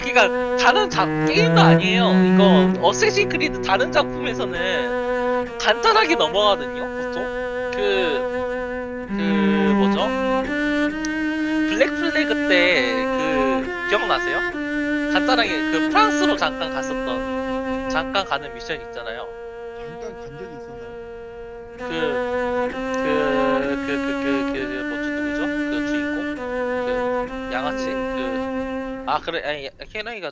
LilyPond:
\new Staff \with { instrumentName = "cello" } { \time 4/4 \tempo 4 = 66 b4 dis8 e8 fis4 b,4~ | b,4 b4 ais4 b4~ | b2 g4 c'8 d'8 | dis'4 d'4 c'4 f'4 |
d'4 dis'8 d'8 c'2 | ais1 | b4 c'4 cis'4 d'4~ | d'4 b4 c'2 | }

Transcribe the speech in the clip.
그러니까 다른 작 게임도 아니에요. 이거 어쌔신 크리드 다른 작품에서는 간단하게 넘어가거든요 보통. 그그 뭐죠? 블랙 플래그 때그 기억나세요? 간단하게 그 프랑스로 잠깐 갔었던 잠깐 가는 미션 있잖아요. 잠깐 간 적이 있었나요? 그그그그그그 뭐죠 누구죠? 그 주인공? 그 양아치? 그아 그래 아니 킬로이가